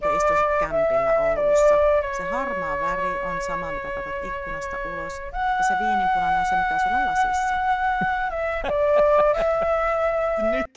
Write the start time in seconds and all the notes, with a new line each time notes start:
0.01 D5
0.69 E5
1.35 D5
2.01 C#5
5.32 F#5
8.30 E5
8.68 D5
9.33 E5